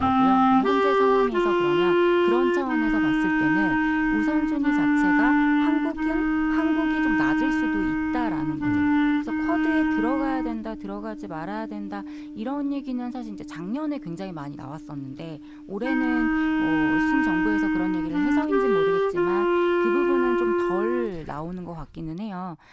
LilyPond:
\new Staff \with { instrumentName = "clarinet" } { \time 4/4 \tempo 4 = 91 c'4 g'4 f'2 | dis'2. d'4~ | d'4 dis'2.~ | dis'4 d'4 dis'2 |
d'1~ | d'1 | dis'2.~ dis'8 d'8 | g'4 f'2. | }